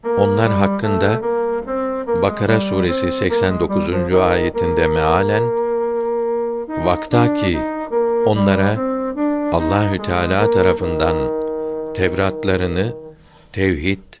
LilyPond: \new Staff \with { instrumentName = "bassoon" } { \time 4/4 \tempo 4 = 146 ais4 g4 a4 ais4 | c'4 ais8 gis8 g4 c'4 | ais8 gis8 g8 f8 dis4 ais4~ | ais1~ |
ais16 dis'4 d'4 dis'4 ais8.~ | ais16 g4 c'4 d'4 dis'8.~ | dis'16 gis4 ais4 dis4.~ dis16~ | dis1 | }